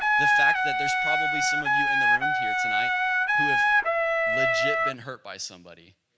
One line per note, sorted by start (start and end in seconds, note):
0.00 0.54 G#5
0.54 1.63 F#5
1.64 2.18 G#5
2.20 3.27 F#5
3.27 3.82 G#5
3.84 4.93 E5